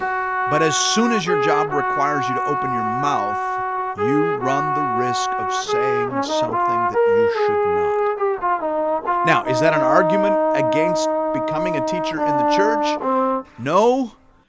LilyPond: \new Staff \with { instrumentName = "trombone" } { \time 4/4 \tempo 4 = 143 fis'2. gis'4 | fis'1~ | fis'4. gis'4 fis'4.~ | fis'4. gis'4 cis'8 dis'8 f'8~ |
f'8 ais'4 gis'2 g'8 | f'8 dis'4 f'4 dis'4.~ | dis'1~ | dis'4 d'2 c'4 | }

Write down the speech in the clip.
But as soon as your job requires you to open your mouth, you run the risk of saying something that you should not. Now, is that an argument against becoming a teacher in the church? No.